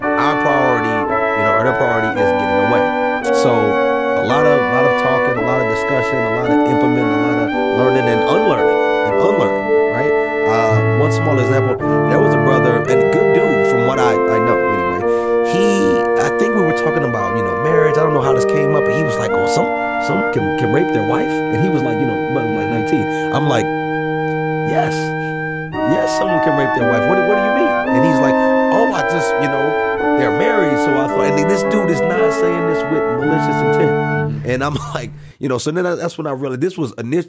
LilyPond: <<
  \new Staff \with { instrumentName = "trumpet" } { \time 4/4 \tempo 4 = 56 d''4 e''8 fis''8 g''4 fis''4 | d''4 e''4 fis''4 g''4 | fis''8 e''2~ e''8 d''4 | e''4 c''4 d''2~ |
d''4 dis''4 f''4 g''4~ | g''1 | ais''8 a''8 g''4 a''4 g''4 | fis''4 e''2 fis''4 | }
  \new Staff \with { instrumentName = "horn" } { \time 4/4 a'2 b'4 cis''4 | b'4 a'2 g'8 a'8 | b'4 a'4. g'8 f'4 | g'4 f'2. |
ais'1~ | ais'1 | dis''4 d''4 c''4 ais'8 a'8~ | a'4 b'4 a'2 | }
  \new Staff \with { instrumentName = "trombone" } { \time 4/4 fis'4 e'4 d'4 cis'4 | fis'4 e'4 d'8 cis'8 d'4~ | d'2 cis'4 a4 | ais4 c'4 ais2 |
f'4 g'4 d'4 dis'4~ | dis'1 | fis'4 g'8 f'8 dis'4 e'4 | d'4. cis'16 b16 cis'4 a4 | }
  \new Staff \with { instrumentName = "tuba" } { \time 4/4 d'4 cis'4 b4 ais4 | b4 cis'4 d'4 b4 | a8 g8 a4 a,4 d4 | g4 a4 ais2~ |
ais8 a8 g4 ais4 dis4~ | dis1 | dis'4 b4 c'4 cis'4 | d'4 g4 a4 d4 | }
>>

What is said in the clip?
our priority, you know, our priority is getting away. So a lot of a lot of talking, a lot of discussion, a lot of implementing, a lot of learning and unlearning and unlearning. Right. Uh, one small example: there was a brother and good dude, from what I I know anyway. He, I think we were talking about you know marriage. I don't know how this came up, and he was like, "Well, some someone can can rape their wife," and he was like, you know, brother was like 19. I'm like, yes. Yes, someone can rape their wife. What what do you mean? And he's like, "Oh, I just, you know, they're married, so I thought." And this dude is not saying this with malicious intent. And I'm like, you know, so then I- that's when I realized this was init-